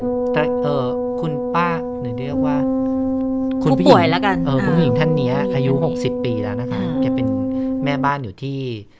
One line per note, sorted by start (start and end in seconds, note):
0.00 2.31 B3
2.31 4.62 C4
4.62 6.93 B3
6.93 8.08 C4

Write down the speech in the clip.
แต่เออคุณป้าหรือเรียกว่าคุณผู้ผู้หญิป่วยงแล้วกันเออคุณผู้หญิงท่านเนี้ยผู้หญิงอายุท่านนี้หกสิบปีแล้วนะคะค่ะแกเป็นแม่บ้านอยู่ที่